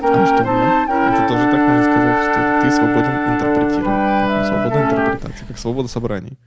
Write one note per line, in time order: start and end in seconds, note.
0.00 0.44 A#3
0.00 0.44 C#4
0.00 0.43 A#4
0.00 0.45 G5
0.43 0.87 C4
0.43 0.88 D#4
0.43 0.87 C5
0.43 0.87 A5
0.87 1.30 C#4
0.87 1.31 E4
0.87 1.10 A#4
0.87 1.31 G5
1.10 3.81 A4
1.30 3.37 D4
1.30 4.71 D4
1.30 3.82 F#5
3.37 3.81 D3
3.81 4.69 G3
3.81 4.68 B4
3.81 4.27 G5
4.27 5.14 E5
4.69 5.13 A3
4.69 5.15 C#4
4.69 4.91 A4
4.96 5.18 G4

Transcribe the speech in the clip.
А что, нет? Это тоже так можно сказать, что ты свободен интерпретировать. Поэтому свобода интерпретации, как свобода собраний.